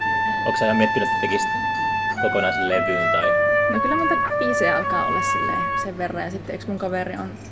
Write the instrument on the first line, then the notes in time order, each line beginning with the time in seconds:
trumpet
0.00 A5
2.16 F#5
2.71 E5
3.21 D5
3.73 C#5
4.30 D5
4.83 C#5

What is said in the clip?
Onko sä ihan miettinyt, että tekisit kokonaisen levyyn tai... No kyllä mä biisejä alkaa olla silleen sen verran ja sitten eikö mun kaveri on